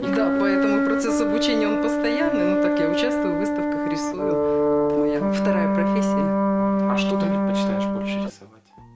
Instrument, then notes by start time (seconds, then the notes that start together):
bassoon
0.00 C#4
1.05 D4
4.16 D3
5.19 G3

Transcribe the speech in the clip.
никогда. поэтому процесс обучения, он постоянный. Ну, так, я участвую в выставках, рисую. Это моя вторая профессия. А что ты предпочитаешь больше рисовать?